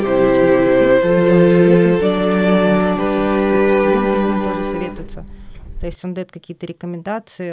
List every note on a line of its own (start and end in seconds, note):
0.00 1.01 C3
0.00 0.98 G4
0.00 2.01 C5
0.07 1.03 E4
1.02 1.99 F3
1.02 2.00 F4
1.02 2.95 A4
1.99 2.97 F#3
1.99 4.95 D4
1.99 2.98 D5
2.95 4.95 G3
2.95 4.92 G4
2.95 4.95 B4